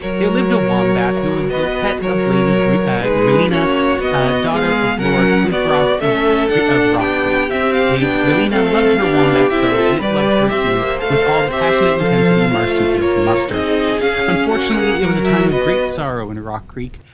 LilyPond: <<
  \new Staff \with { instrumentName = "violin" } { \time 4/4 \tempo 4 = 120 cis''2. dis''4 | cis''2 b'4 cis''4 | dis''4 f''4 fis''4 d''4 | e''4 fis''4 g''4 e''8 f''8 |
g''4 f''2 e''4 | d''4 e''4 f''4 e''4 | f''2 cis''4 dis''4 | f''4 fis''4. e''8 dis''4 | }
  \new Staff \with { instrumentName = "violin" } { \time 4/4 ais'2. b'4 | ais'2 gis'4 fis'4~ | fis'4 gis'4 ais'4 fis'4 | a'2 g'2~ |
g'4 a'4 g'4. a'8 | b'4 c''2.~ | c''2 ais'4 gis'4~ | gis'4 fis'8 gis'8 ais'4 b'4 | }
  \new Staff \with { instrumentName = "viola" } { \time 4/4 fis'1~ | fis'2 dis'4 cis'4 | b2 cis'4 b4 | cis'4 d'2 c'4 |
d'4 c'4 d'4 e'8 f'8 | g'2 a'4 g'4 | a'4 f'2 dis'4 | cis'2 fis'2 | }
  \new Staff \with { instrumentName = "cello" } { \time 4/4 fis2. b4 | fis2 gis4 ais4 | b4 gis4 fis4 b4 | a4 d'4 b4 c'4 |
b4 a4 b4 c'4 | g4 c'8 ais8 a8 ais8 c'4 | f4 a4 ais4 c'4 | cis'4 ais4 fis4 b4 | }
>>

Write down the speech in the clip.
there lived a wombat who was the pet of Lady Gr- uh, Grillina, uh, daughter of Lord Proofrock of of Rock Creek. Lady Grillina loved her wombat so, and it loved her too, with all the passionate intensity a marsupial can muster. Unfortunately, it was a time of great sorrow in Rock Creek.